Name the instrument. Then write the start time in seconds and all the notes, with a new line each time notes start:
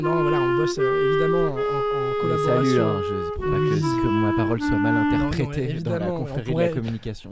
clarinet
0.00 F4
0.75 G4
1.53 G#4
3.38 F#4
3.79 E4
4.56 D4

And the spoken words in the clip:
Non, voilà, on bosse évidemment en, collaboration. salue, hein, je, pour pas que, Oui. que ma parole soit mal interprétée non, dans la confrérie de pourrait- la communication.